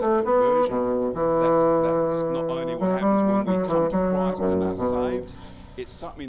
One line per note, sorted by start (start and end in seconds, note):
0.00 0.22 A3
0.24 0.68 B3
0.68 1.12 B2
1.14 2.79 E3
2.79 3.00 F#3
3.00 3.44 G3
3.45 3.67 F#3
3.67 3.89 E3
3.91 4.36 F#3
4.37 4.76 F#2
4.76 5.21 B2